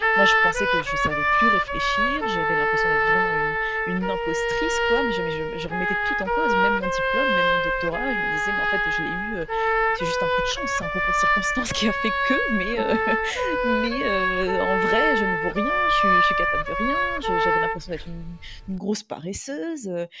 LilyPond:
\new Staff \with { instrumentName = "oboe" } { \time 4/4 \tempo 4 = 108 a'4 b'8 cis''8 d''4 cis''4 | a'2.~ a'16 ais'8.~ | ais'2~ ais'16 gis'4 ais'8.~ | ais'16 c''2 gis'4.~ gis'16~ |
gis'4 a'4 b'4 cis''8 d''8~ | d''4 cis''2 a'4 | b'4 cis''4 a'2 | d''2 cis''4 a'4 | }